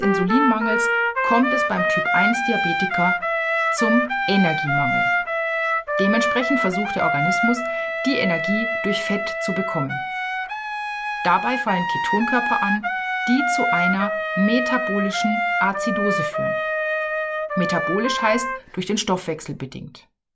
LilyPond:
\new Staff \with { instrumentName = "trumpet" } { \time 4/4 \tempo 4 = 103 g'8 a'8 ais'4 c''8 d''8 dis''8 f''8 | g''4 f''8 e''4 d''8 g''4 | f''4 e''4 d''4 e''8 f''16 g''16 | f''4 e''2.~ |
e''4 fis''4 gis''2 | ais''4 gis''4 fis''4 f''4 | dis''2 f''4 d''4 | dis''2 d''4 c''4 | }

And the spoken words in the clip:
Insulinmangels kommt es beim Typ 1 Diabetiker zum Energiemangel. Dementsprechend versucht der Organismus, die Energie durch Fett zu bekommen. Dabei fallen Ketonkörper an, die zu einer metabolischen Azidose führen. Metabolisch heißt durch den Stoffwechsel bedingt